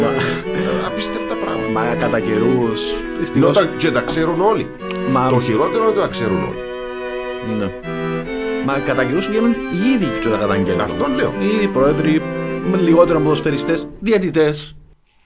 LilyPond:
<<
  \new Staff \with { instrumentName = "violin" } { \time 4/4 \tempo 4 = 138 e''4 d''2 cis''4 | b'4 a'4 gis'4 fis'4~ | fis'2. cis''4 | b'2 cis''4 dis''4~ |
dis''2 e''4 fis''4 | g''8 f''8 e''8 c''8 g''4 e''4 | d''8 c''8 d''4 b'4 g'4 | c''4 a'4 g'4 f'4 | }
  \new Staff \with { instrumentName = "violin" } { \time 4/4 gis'4 a'4 b'4. a'8~ | a'8 gis'8 fis'4 e'2 | dis'2. fis'4~ | fis'2 ais'4 b'4~ |
b'2 g'4 a'4 | g'2. c''8 b'8 | a'8 g'8 fis'4 g'4 d'4 | g'4. f'4 e'8 d'4 | }
  \new Staff \with { instrumentName = "viola" } { \time 4/4 b4 fis'4 e'2~ | e'8 d'8 cis'4 b2~ | b2. ais4 | dis'2 fis'2~ |
fis'2 b4 c'4 | d'4 c'4. d'8 e'4 | a4 d'2 b4 | c'2~ c'8 ais8 a4 | }
  \new Staff \with { instrumentName = "cello" } { \time 4/4 e4 fis4 gis4 a4 | e4 fis4 gis8 a8 b4~ | b2. fis4 | b,2 fis4 b4~ |
b2 e4 a4 | b4 c'4. b8 a8 g8 | fis8 e8 d4 g4. f8 | e4 f4 c4 d4 | }
>>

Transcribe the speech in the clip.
Μα- ε, απίστευτα πράγματα. Μα κατά καιρούς. Ενώ τα, και τα ξέρουν όλοι. Μα- Το χειρότερο είναι ότι τα ξέρουν όλοι. Ναι. Μα κατά καιρούς βγαίνουν οι ίδιοι και τα καταγγέλνουν. Αυτό λέω. Οι ίδιοι πρόεδροι, με λιγότερο ποδοσφαιριστές, διαιτητές.